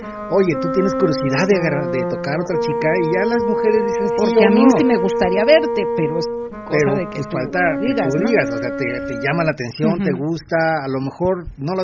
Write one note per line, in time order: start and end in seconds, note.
0.00 0.50 G#3
0.50 1.50 C4
1.50 2.50 F3
2.50 6.50 A#3
6.50 7.50 G#3
7.50 9.50 C#4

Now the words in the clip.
oye, tú tienes curiosidad de, agarrar- de tocar a otra chica, y ya las mujeres dicen sí Porque o a mí no. sí me gustaría verte, pero es cosa pero de que pues tú falta que tú ¿no? digas, o sea, te, te llama la atención, te gusta, a lo mejor no lo